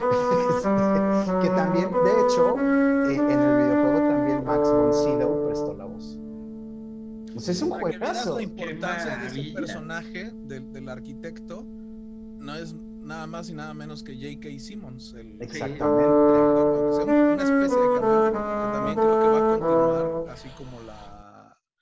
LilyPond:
\new Staff \with { instrumentName = "bassoon" } { \time 4/4 \tempo 4 = 95 b4 g4 fis4 b4 | cis'4 d'2 d4~ | d4 a2.~ | a1~ |
a1~ | a1~ | a4 d2 d'8 cis'8 | b8 a8 gis4 a4 e4 | }